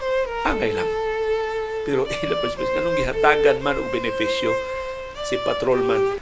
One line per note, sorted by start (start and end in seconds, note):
0.00 0.25 C5
0.25 0.49 A#4
0.49 2.04 A4
2.05 2.56 D5
2.56 3.08 C5
3.12 3.60 A4
3.60 5.15 C5
5.15 5.66 D5
5.71 6.18 G4